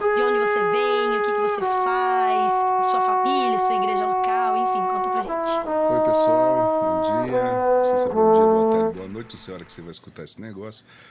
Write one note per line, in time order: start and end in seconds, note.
0.00 1.60 G#4
1.60 5.25 F#4
5.27 5.65 E4
5.65 7.27 D#4
7.28 8.09 B3
8.12 8.93 A3